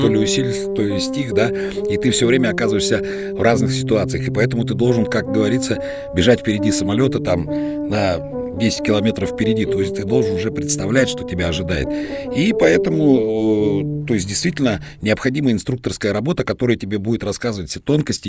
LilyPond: \new Staff \with { instrumentName = "tuba" } { \time 4/4 \tempo 4 = 137 g2 c'4 g4 | gis4 f4 g2 | c2. b4 | c'4 cis'2 d'4 |
d4 d'4 cis'4 b8 cis'8 | d'8 cis'8 b8 a8 g4 a4 | d4 b4 cis'4 d'8 cis'8 | b8 a8 g4 a4 d4 | }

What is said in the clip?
то ли усилился, то ли стих, да, и ты все время оказываешься в разных ситуациях, и поэтому ты должен, как говорится, бежать впереди самолета, там, на 10 километров впереди. То есть ты должен уже представлять, что тебя ожидает. И поэтому, э, то есть действительно необходима инструкторская работа, которая тебе будет рассказывать все тонкости